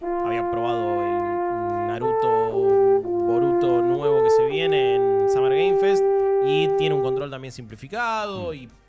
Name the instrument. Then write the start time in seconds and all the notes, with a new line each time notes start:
horn
0.01 F4
2.00 A4
2.52 G4
3.03 F4
4.01 A4
4.50 G4